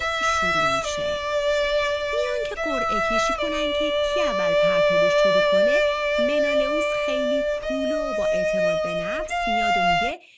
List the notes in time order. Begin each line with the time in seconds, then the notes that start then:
0.00 E5
0.83 D5
2.56 E5
3.38 D5
7.62 D#5
9.29 F5